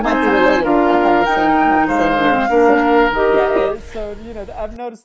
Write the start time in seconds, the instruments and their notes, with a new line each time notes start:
0.00 bassoon C4, clarinet D#4, oboe C5, flute G#5
0.62 bassoon D4, clarinet F4, oboe A#4, flute F5
1.25 clarinet D#4, bassoon D#4, flute G5
1.87 bassoon G#3, oboe C5, flute F5
2.16 clarinet D4
2.31 clarinet C4
2.49 bassoon A#3, clarinet D4, oboe A#4
3.09 bassoon D#3, clarinet G4, flute D#5